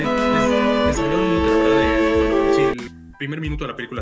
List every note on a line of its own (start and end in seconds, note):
0.00 0.91 G#3
0.00 0.94 B3
0.00 0.93 B4
0.00 0.49 E5
0.49 0.95 D5
0.95 2.73 A3
0.95 2.73 E4
0.95 2.30 A4
0.95 2.73 C#5
2.30 2.73 G4